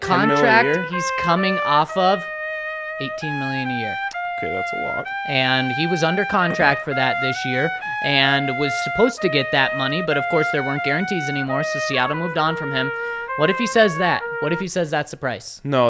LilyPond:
\new Staff \with { instrumentName = "trumpet" } { \time 4/4 \tempo 4 = 131 g'8 a'8 b'4 c''4 d''4 | dis''2. gis''4 | g''4 f''2 g''4~ | g''2 dis''4 f''4 |
fis''4 gis''4 f''2 | dis''2 f''4 fis''8 f''8 | fis''4 dis''4 cis''8 b'8 ais'4~ | ais'4 c''4 cis''4 ais'4 | }